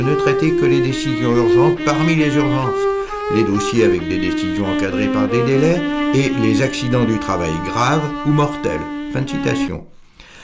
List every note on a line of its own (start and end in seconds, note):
0.01 0.45 G4
0.45 0.88 F4
0.88 1.32 D#4
1.32 1.76 F4
1.77 2.17 D#4
2.17 2.61 D4
2.62 3.06 G4
3.08 3.52 G#4
3.54 3.75 G4
3.75 3.97 F4
3.99 4.63 D#4
4.63 4.85 D4
4.90 5.28 C4
5.28 5.50 A#3
5.51 5.73 C4
5.75 6.18 D4
6.18 6.62 C#4
6.63 9.27 D4
9.27 9.68 C#4